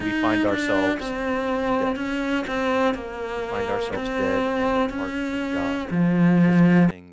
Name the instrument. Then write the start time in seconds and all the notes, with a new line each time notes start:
cello
0.00 D#4
0.49 D4
0.99 C4
1.96 C#4
2.47 C4
2.94 A#3
3.95 C4
4.89 C#4
5.90 F3